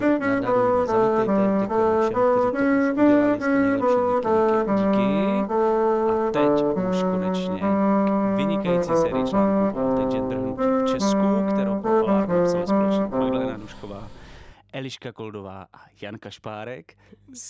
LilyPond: \new Staff \with { instrumentName = "bassoon" } { \time 4/4 \tempo 4 = 142 d'8 cis'8 b4 a4 g4 | a4 b4 cis'4 d'4 | cis'4 b4 a4 g4~ | g4 a2 d4 |
fis2 g2~ | g8 f8 e8 c8 g4 c4~ | c4 c'4 g2 | a8 g8 f4 g4 c4 | }